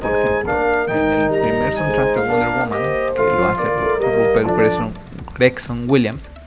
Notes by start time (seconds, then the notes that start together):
0.00 G#3 D#4 C5 G#5
0.44 A#3 D4 A#4 F5
0.87 D#3 D#4 G5
1.29 G3 A#5
1.75 C5 G#5
1.87 G#3
2.15 F5
2.27 A#3 D4 A#4
2.70 G4 C5 D#5
3.15 A3 F4 F5
3.35 F3
3.57 A#3 A#4 D5
3.81 A3
3.98 G3 A#3 D#5
4.43 F3 D4 A4 D5